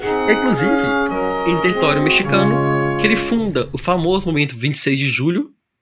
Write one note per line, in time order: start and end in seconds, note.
0.00 0.57 C4
0.00 0.57 D#4
0.00 1.11 G#4
0.00 0.56 F#5
0.56 1.09 C#4
0.56 1.70 C#4
0.56 1.09 F5
1.09 1.64 F#3
1.09 1.66 A#4
1.09 2.20 D#5
1.68 2.24 G#3
1.68 2.25 C4
1.68 1.97 G#4
1.97 2.25 F#4
2.23 3.35 C#3
2.23 3.36 G#3
2.23 3.37 F4
2.23 3.34 C#5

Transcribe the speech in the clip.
E, inclusive, em território mexicano, que ele funda o famoso movimento 26 de julho,